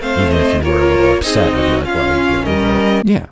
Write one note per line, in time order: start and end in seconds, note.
0.00 0.61 A3
0.00 0.61 C4
0.00 0.61 C5
0.00 0.30 F5
0.30 0.60 D#5
0.61 1.22 A#3
0.61 1.21 F4
0.61 1.21 A#4
0.61 1.22 C#5
1.21 1.81 C4
1.21 1.81 D#4
1.21 1.54 G#4
1.21 1.82 D#5
1.55 1.85 F#4
1.81 2.41 C#4
1.81 3.02 C#4
1.81 2.44 F4
1.81 2.45 F5
2.44 3.02 G3
2.44 3.02 A#4
2.44 3.02 D#5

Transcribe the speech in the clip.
even if you were a little upset, I'd be like, well, he'd get over it, Yeah.